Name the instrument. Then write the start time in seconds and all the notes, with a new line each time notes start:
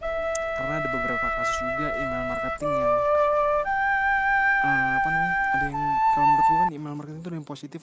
flute
0.01 E5
2.60 D5
3.63 G5
5.72 A5